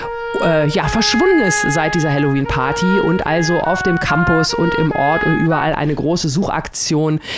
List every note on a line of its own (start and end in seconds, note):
0.00 0.82 A#4
0.82 2.43 G#4
2.43 3.24 A#4
3.24 3.64 G#4
3.64 4.05 F#4
4.06 4.47 F4
4.48 4.89 A#4
4.90 5.49 G#4
5.49 5.70 F#4